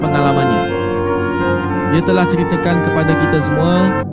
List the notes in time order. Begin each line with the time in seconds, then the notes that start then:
0.00 A3 F4 C5 F5
0.67 A#3 C#5
1.05 A#4
1.37 F3 C5
1.68 A4
2.00 A#3 A#4
2.35 A4
2.68 D#4 G4
3.02 D4 F4
3.37 C4 D#4 C5
3.74 A4